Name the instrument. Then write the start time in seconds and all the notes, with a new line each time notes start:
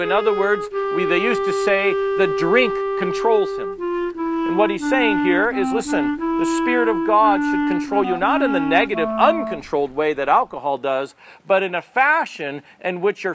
clarinet
0.00 G#4
0.71 G4
3.77 F4
4.14 E4
4.78 D4
5.48 C4
5.84 D4
6.17 E4
7.18 D4
7.86 C#4
8.01 B3
8.21 C#4
8.91 A3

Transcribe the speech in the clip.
In other words, we, they used to say the drink controls him. And what he's saying here is listen, the Spirit of God should control you not in the negative, uncontrolled way that alcohol does, but in a fashion in which your